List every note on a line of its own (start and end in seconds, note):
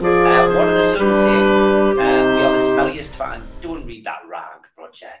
0.00 0.97 F3
0.00 0.48 F4
0.00 0.98 G#4
0.00 0.48 D5
0.48 0.97 D#4
0.48 0.97 C5
0.97 1.94 G3
0.97 1.96 D4
0.97 2.92 G4
0.97 1.95 B4
1.95 2.93 C3
1.95 2.93 D#4
1.95 2.92 C5